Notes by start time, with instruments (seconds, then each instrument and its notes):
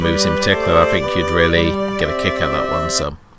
0.00 bassoon G3, clarinet G4, violin B4 D5
0.49 bassoon A3, violin C5
1.01 bassoon B3, violin D5
1.53 bassoon G3
2.03 bassoon C4, violin E5